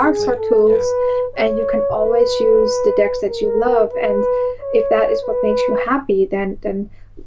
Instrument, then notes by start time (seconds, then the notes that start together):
horn
0.00 G#4
0.36 A4
0.65 B4
1.33 C#5
1.95 B4
3.27 A#4
3.90 B4
4.59 C#5
5.22 B4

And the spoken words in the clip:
cards are tools, yeah. and you can always use the decks that you love. And if that is what makes you happy, then then